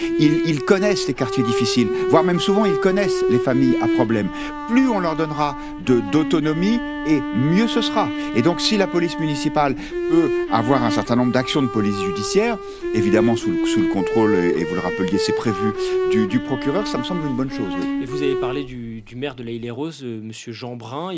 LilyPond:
\new Staff \with { instrumentName = "viola" } { \time 4/4 \tempo 4 = 103 e'4 fis'4 g'4 fis'4 | g'4 fis'4 e'4 d'4~ | d'2 cis'4 d'4~ | d'1~ |
d'4 f'4 d'4 g'4~ | g'2 f'4 e'4 | a'4 ais'4 a'8 g'8 fis'4 | d'2 cis'4 fis'4 | }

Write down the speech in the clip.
Ils, ils connaissent les quartiers difficiles, voire même souvent ils connaissent les familles à problème. Plus on leur donnera d'autonomie et mieux ce sera. Et donc si la police municipale peut avoir un certain nombre d'actions de police judiciaire, évidemment sous le, sous le contrôle, et, vous le rappeliez, c'est prévu, du, du, procureur, ça me semble une bonne chose, oui. Et vous avez parlé du, du maire de la Île-et-Rose, euh, Monsieur Jean Brun, il